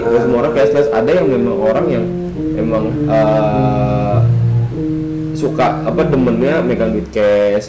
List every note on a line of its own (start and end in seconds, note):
0.01 0.58 A#3
0.58 1.17 A3
1.18 1.75 G3
1.75 2.34 F3
2.34 2.92 D#3
2.92 3.51 D3
3.51 4.10 C3
4.11 4.70 A#2
4.73 5.89 D#3
5.89 7.05 F3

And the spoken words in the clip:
Nggak semua orang cashless. Ada yang memang orang yang emang eh, suka apa demennya megang duit cash.